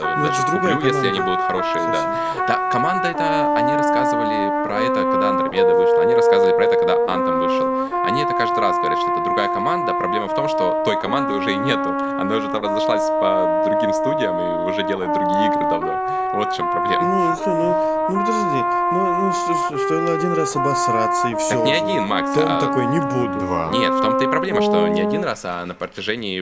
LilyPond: \new Staff \with { instrumentName = "trombone" } { \time 4/4 \tempo 4 = 76 fis'4 g'8 fis'8 e'4 fis'4 | d'2 c'4 ais4~ | ais4 c'4 f'2~ | f'4 dis'4 cis'2 |
dis'2. d'4 | fis'4 f'4 dis'4 f'4~ | f'4 g'4 f'4 dis'4 | cis'2 c'4 gis4 | }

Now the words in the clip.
Но ну, даже куплю, команда. если они будут хорошие, Совсем. да. Да, команда это, они рассказывали про это, когда Андромеда вышла, они рассказывали про это, когда Антом вышел. Они это каждый раз говорят, что это другая команда. Проблема в том, что той команды уже и нету. Она уже там разошлась по другим студиям и уже делает другие игры давно. Вот в чем проблема. Ну, что, ну, ну подожди. Ну, ну стоило один раз обосраться и все. Так не один, Макс. Том а... такой, не буду. Два. Нет, в том-то и проблема, что не один раз, а на протяжении